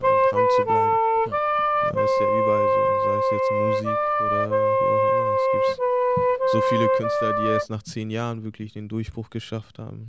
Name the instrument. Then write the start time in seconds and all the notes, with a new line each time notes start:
saxophone
0.01 C5
0.33 B4
0.64 A4
1.29 D5
1.94 C5
3.83 D5
4.49 C5
5.77 B4
6.38 C5
7.00 D5